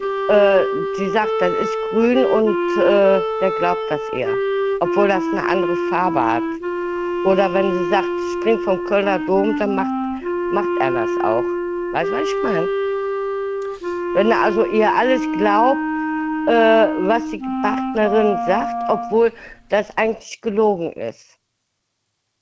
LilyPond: \new Staff \with { instrumentName = "clarinet" } { \time 4/4 \tempo 4 = 100 g'2 a'4. g'8 | f'4 a'2 g'4 | f'8 e'8 f'4 e'4 f'4~ | f'2. dis'8 d'8 |
c'4 f'2. | g'2. f'4~ | f'4 dis'2.~ | dis'4 c'4 ais2 | }